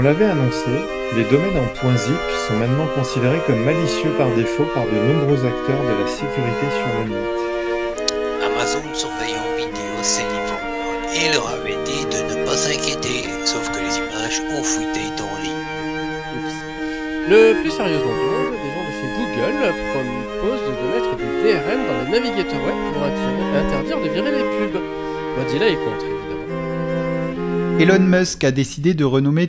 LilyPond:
<<
  \new Staff \with { instrumentName = "violin" } { \time 4/4 \tempo 4 = 68 dis''2 f''4 dis''4~ | dis''4 d''4 dis''4 f''4 | d''4 dis''8 f''8 fis''4 f''4~ | f''4 dis''2 f''4 |
g''2.~ g''8 gis''8 | ais''4 gis''2 dis''4 | f''2 dis''8 cis''8 c''4 | ais'2 c''4 gis'4 | }
  \new Staff \with { instrumentName = "violin" } { \time 4/4 ais'4 c''4 d''4 c''4~ | c''4 ais'8 gis'8 fis'4 b'4 | ais'4 gis'4 ais'4 b'4 | ais'4 g'2 ais'4~ |
ais'1 | dis''8 cis''8 c''2~ c''8 ais'8 | gis'4 ais'2~ ais'8 gis'8 | g'2. f'4 | }
  \new Staff \with { instrumentName = "viola" } { \time 4/4 g'2 gis'4 g'4 | f'2 dis'4 gis'4 | f'4 dis'2. | d'4 ais2 d'4 |
dis'2.~ dis'8 f'8 | g'4 dis'2 gis'8 fis'8 | f'8 dis'8 cis'4 dis'2~ | dis'2 c'2 | }
  \new Staff \with { instrumentName = "cello" } { \time 4/4 dis'4 c'4 b4 c'8 ais8 | a4 ais4 b4 gis4 | ais4 b4 ais4 gis4 | ais4 dis2 ais4 |
dis'4 dis2 dis'4 | dis4 gis2. | cis'8 c'8 ais8 gis8 g4 gis4 | dis2 e4 f4 | }
>>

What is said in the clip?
l'avait annoncé, les domaines en .zip sont maintenant considérés comme malicieux par défaut par de nombreux acteurs de la sécurité sur le net. Amazon surveille en vidéo ses livreurs et leur avait dit de ne pas s'inquiéter, sauf que les images ont fuité en ligne. Oups. Le plus sérieusement du monde, des gens de chez Google proposent de mettre des DRM dans les navigateurs web pour interdire de virer les pubs. Mozilla est contre, évidemment. Elon Musk a décidé de renommer